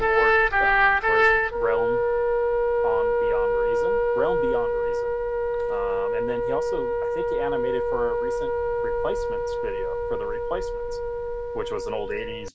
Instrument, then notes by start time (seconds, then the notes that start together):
oboe
0.00 A4
0.50 G4
1.02 A4
1.51 A#4